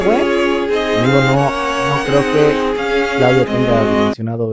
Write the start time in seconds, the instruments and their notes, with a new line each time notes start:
0.00 cello C#4, viola F4, violin G#4 C#5
0.69 cello C4, viola D#4, violin D#5
1.04 violin F5
1.35 cello A#3, viola C#4, violin C#5 F#5
2.04 cello C4, viola D#4, violin G#4
2.76 cello C#4, viola C#4, violin F5
3.45 cello G#3, viola C4, violin D#5
3.78 violin F#4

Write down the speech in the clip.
güey? amigo, no, no creo que Claudia tenga dimensionado